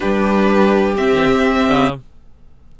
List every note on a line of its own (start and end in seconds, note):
0.00 0.96 G3
0.00 0.95 D4
0.00 1.90 G4
0.00 0.95 B4
0.96 1.90 C4
0.96 1.90 E5